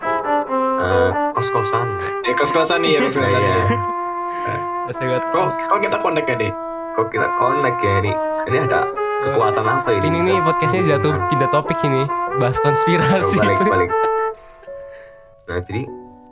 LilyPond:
\new Staff \with { instrumentName = "trombone" } { \time 4/4 \tempo 4 = 134 e'8 d'8 c'4 b8 d'8 g'4~ | g'4 f'4 g'4 f'4~ | f'2. e'4~ | e'1 |
f'2 dis'4 g'4 | gis'4 g'8 f'8 e'4 f'4 | g'4 f'4 e'4 f'8 g'8 | a'4. g'8 f'4 a'4 | }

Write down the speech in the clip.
eh, kos-kosan. Ya kos-kosan nih ya kos-kosan. iya. ya. Saya Kok kok kita connect ya deh? Kok kita connect ya ini? Ini ada kekuatan apa ini? ini nih podcastnya jatuh pindah topik ini bahas Coba konspirasi. balik balik. Nah jadi